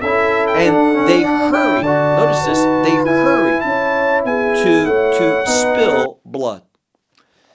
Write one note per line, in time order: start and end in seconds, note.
0.00 0.62 C#4
0.00 0.63 E4
0.00 1.20 A4
0.00 0.46 E5
0.47 0.60 G5
0.60 1.80 D4
0.60 0.93 D4
0.60 1.51 F#5
0.93 1.22 C#4
1.20 1.52 D4
1.20 1.51 D5
1.53 1.84 E4
1.53 1.82 C#5
1.53 1.82 G5
1.80 2.41 D3
1.80 3.07 F#4
1.80 2.41 D5
1.80 3.03 A5
2.41 3.62 B4
2.47 3.04 D#4
3.04 3.64 E4
3.04 5.45 E4
3.04 3.60 G#5
3.60 4.24 C#4
3.60 4.21 A5
3.67 4.27 C#5
4.24 4.85 B3
4.24 4.86 G#4
4.24 4.85 G#5
4.85 5.46 A3
4.85 5.47 C#5
4.85 6.06 F#5
5.45 6.06 B3
5.45 6.05 D#4
5.45 5.77 B4
5.77 6.06 A4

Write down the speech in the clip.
And they hurry, notice this, they hurry to, to spill blood.